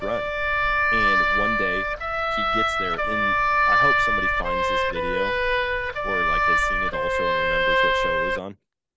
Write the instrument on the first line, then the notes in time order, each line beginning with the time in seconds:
oboe
0.00 D5
1.99 E5
2.97 D5
4.44 C5
4.94 B4
5.95 D5
6.92 C5